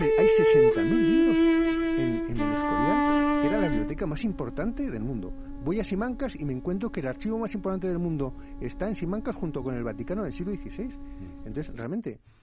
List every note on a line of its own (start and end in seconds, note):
0.00 0.74 A4
0.74 2.32 E4
2.38 3.93 D4
3.93 11.82 C#4